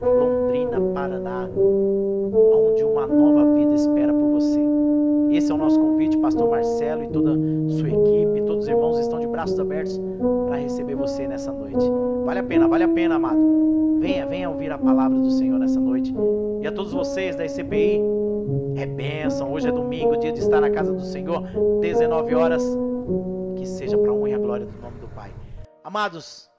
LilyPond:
\new Staff \with { instrumentName = "tuba" } { \time 4/4 \tempo 4 = 78 b4 fis4 g4 a4 | d'2.~ d'16 dis'8.~ | dis'16 ais4 dis4 gis4 ais8.~ | ais16 fis4 b4 cis'4 b8.~ |
b16 e'4 dis'4 cis'4 c'8.~ | c'4 gis4 cis'4 gis4 | cis4 cis'8 b8 ais8 gis8 fis4 | gis8 ais8 b4 fis4 gis4 | }